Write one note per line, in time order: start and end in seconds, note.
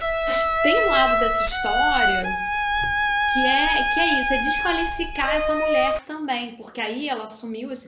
0.00 1.50 E5
1.51 2.24 F#5
2.24 5.24 G#5
5.24 5.99 D#5